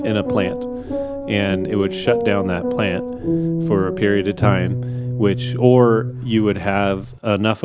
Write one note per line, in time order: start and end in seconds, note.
0.00 0.25 C#4
0.25 0.84 B3
0.89 1.48 C#4
1.48 2.05 F#3
2.05 2.61 A#3
2.61 3.20 B3
3.24 3.80 E3
3.80 4.39 F#3
4.40 6.17 B2